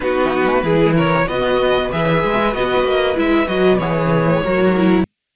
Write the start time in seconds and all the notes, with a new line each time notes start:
0.00 B3 D#4 F#4 B4
0.62 E3 E4 G#4
0.95 A#4 C#5
1.27 B3 F#4 B4 D#5
1.90 E3 G#4 E5
2.24 G#3
2.52 B3 F#4 D#5
2.84 A#3
3.14 G#3 E4 E5
3.47 F#3 F#4 D#5
3.78 E3 G#4 C#5
4.42 F#3 F#4 A#4
4.76 E4